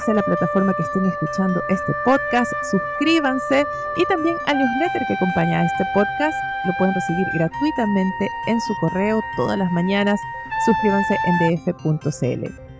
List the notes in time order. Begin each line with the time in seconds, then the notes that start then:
0.00 D5
4.50 G5
7.50 A#5
10.50 A5